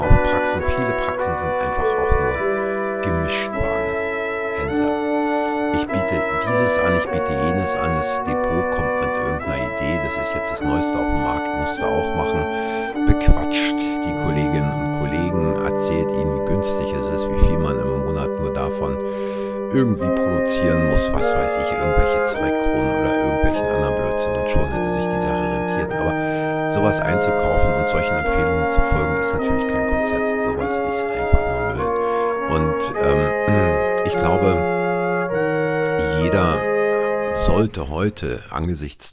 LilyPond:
<<
  \new Staff \with { instrumentName = "trumpet" } { \time 4/4 \tempo 4 = 51 b'8 cis''8 d''2 e''4 | fis''4 e''8 d''8 cis''4 d''4 | e''4 fis''4 g''4 fis''4~ | fis''4 d''2.~ |
d''4 dis''4 f''4 g''4 | gis''2 g''4 f''4~ | f''4 dis''4 f''4 cis''4 | dis''4 f''4 fis''8. dis''4~ dis''16 | }
  \new Staff \with { instrumentName = "horn" } { \time 4/4 fis'4 b'2 a'4~ | a'4 ais'8 b'8 cis''4 b'4 | a'1~ | a'4 b'2.~ |
b'4 c''4 d''8 c''8 ais'4 | c''4 ais'2 c''4 | ais'4. gis'4. ais'4 | c''4 cis''2 c''4 | }
  \new Staff \with { instrumentName = "trombone" } { \time 4/4 d'8 e'8 fis'4 e'2 | d'4 e'4 fis'2 | e'4 d'4 a4 d'4~ | d'2. g'4~ |
g'2 gis'4 dis'4~ | dis'4 d'4 dis'2 | cis'4 dis'4 cis'8 dis'8 f'8 cis'8 | gis'2 ais'4 gis'4 | }
  \new Staff \with { instrumentName = "tuba" } { \time 4/4 b4. a8 g4 cis'4 | d'4 cis'8 b8 ais4 b4 | cis'4 d'4 cis'4 d'4 | d4 g2.~ |
g4 c'4 ais8 gis8 dis'4 | gis4 f4 dis4 gis4 | ais4 c'4 cis'4 ais4 | gis8 fis8 f4 dis4 gis4 | }
>>